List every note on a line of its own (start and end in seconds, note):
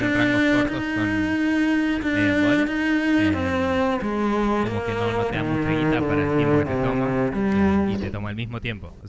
0.00 0.67 D4
0.68 2.01 D#4
2.02 2.67 D4
2.67 3.33 D#4
3.33 3.99 C4
4.01 4.67 G#3
4.67 5.33 A#3
5.33 5.99 D#3
5.99 6.65 D3
6.65 7.32 C3
7.33 8.00 G3